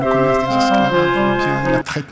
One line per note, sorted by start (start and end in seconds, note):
0.00 0.47 C4
0.00 0.44 G4
0.00 1.82 C5
0.00 0.45 E5
0.44 0.68 G#3
0.44 0.89 C4
0.44 0.90 F5
0.68 0.90 G3
0.89 1.12 F3
0.89 1.57 F4
0.89 1.82 G#5
1.14 1.37 G3
1.37 1.59 G#3
1.62 1.82 F3
1.62 1.82 D#4